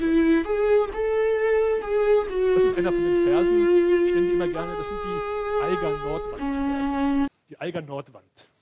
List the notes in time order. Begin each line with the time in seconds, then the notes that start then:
0.00 E4
0.44 G#4
0.93 A4
1.81 G#4
2.29 F#4
2.74 F4
4.54 G#4
6.39 C#4